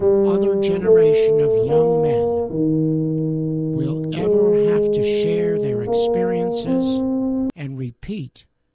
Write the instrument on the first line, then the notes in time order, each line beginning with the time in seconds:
tuba
0.00 G3
0.84 A3
1.68 A#3
2.50 D#3
4.19 G#3
5.86 A#3
6.66 C4